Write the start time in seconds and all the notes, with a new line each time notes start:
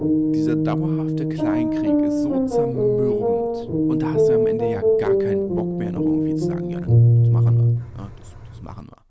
0.00 D#3
1.38 D#4
1.84 D4
2.29 C4
2.50 A#3
2.76 G#3
3.20 A#3
3.69 D#3
4.13 A3
4.59 A#3
4.80 A3
5.04 G3
5.49 F3
5.95 D#3
6.40 F3
6.87 A#2